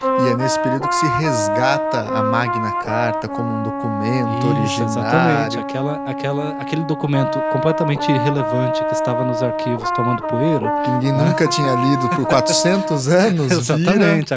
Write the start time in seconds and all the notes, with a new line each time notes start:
0.01 C4
0.39 D#4
0.82 F4
1.23 D#4
2.05 C4
2.44 F4
2.86 D#4
3.25 C#4
7.12 D#4
7.97 D4
8.36 D#4
9.82 F4
10.21 D#4
10.63 D4
11.03 D#4
11.44 F4
12.22 D#4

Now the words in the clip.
E é nesse período que se resgata a Magna Carta como um documento Isso, originário. Exatamente, aquela, aquela, aquele documento completamente irrelevante que estava nos arquivos tomando poeira. Que ninguém nunca tinha lido por 400 anos. Exatamente, vira...